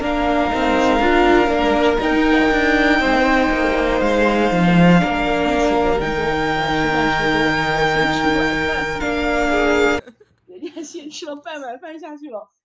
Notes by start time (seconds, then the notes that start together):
0.00 A#3 D4 A#4 F5
0.50 C4 D#4
0.99 D4 F4
1.48 A#3 D4
1.97 D#4 G5
2.50 D4
2.99 C4 C5
3.51 A#3
4.00 G#3 F5
4.51 F3
4.97 A#3 D4 A#4
6.00 D#3 D#4 G5
9.00 A#3 D4 F5
9.49 G#4